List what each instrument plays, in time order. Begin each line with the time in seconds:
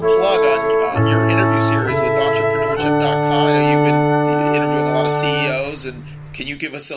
0.00 tuba A3, trombone E4, horn A4, trumpet C#5
0.92 tuba A2, trombone C#4, horn E4, trumpet A4
1.86 tuba C#3, trombone E4, horn A4, trumpet E5
2.76 tuba D3, trombone D4, trumpet F#5